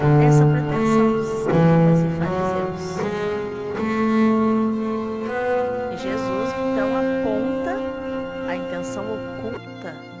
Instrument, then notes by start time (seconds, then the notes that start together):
double bass
0.00 D3
0.72 A3
1.51 E3
2.24 F#3
3.01 G#3
3.77 A3
5.27 B3
5.98 C4